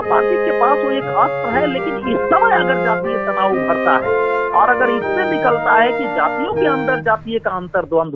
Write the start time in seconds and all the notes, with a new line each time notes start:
0.00 G#3 G#4 C5 D#5
1.01 C#3 C#5 F5
1.50 F3 G#4
1.76 G3 G4 A#4
2.01 G#3 F4 C5
2.29 G3 G4
2.49 F3 G#4 F5
3.01 G3 G4 D5
3.27 B4
3.50 C4 C5 D#5
4.01 A3 F4 F5
4.52 A#3 A#4 D5
4.77 G#3
5.01 G3 D#4 G5
5.26 D#3
5.50 A#3 F5
6.01 D4
6.51 D#3 A#3 G5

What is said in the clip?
पार्टी के पास वो एक अस्त्र है, लेकिन इस समय अगर जातीय तनाव उभरता है और अगर इससे निकलता है कि जातियों के अंदर जातीय का अंतर्द्वंद